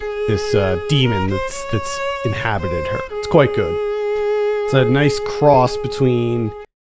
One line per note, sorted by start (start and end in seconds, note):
0.00 1.02 G#4
1.02 1.28 A#4
1.29 1.51 C5
1.51 2.54 C#5
2.58 3.09 C5
3.09 6.65 G#4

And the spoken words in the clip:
this uh, demon that's that's inhabited her. It's quite good. It's a nice cross between